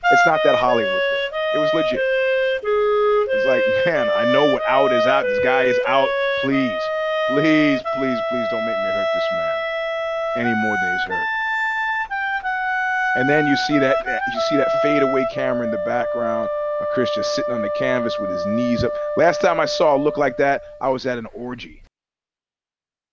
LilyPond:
\new Staff \with { instrumentName = "clarinet" } { \time 4/4 \tempo 4 = 92 f''8 dis''8 cis''4 dis''4 c''4 | gis'4 c''4 d''4 dis''4 | b'4 cis''4 dis''2 | e''1 |
fis''4 a''4. g''8 fis''4~ | fis''4 e''8 fis''16 g''16 e''4. d''8~ | d''1~ | d''1 | }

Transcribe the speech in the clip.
It's not that Hollywood thing. It was legit. It's like, man, I know what out is out. This guy is out. Please, please, please, please don't make me hurt this man any more than he's hurt. And then you see that you see that fadeaway camera in the background of Chris just sitting on the canvas with his knees up. Last time I saw a look like that, I was at an orgy.